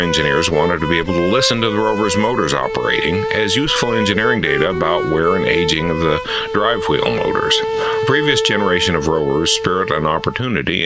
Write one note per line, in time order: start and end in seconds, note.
0.00 0.50 B4
0.50 0.76 A4
0.78 1.04 B4
1.06 1.56 C5
1.56 2.60 B4
2.62 3.66 A4
3.66 4.13 B4
4.13 4.39 A4
4.44 4.70 G4
4.70 5.22 F#4
5.23 5.75 A4
5.76 6.26 B4
6.26 10.43 A4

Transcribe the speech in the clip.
engineers wanted to be able to listen to the rover's motors operating as useful engineering data about wear and aging of the drive wheel motors. A previous generation of rovers, Spirit and Opportunity,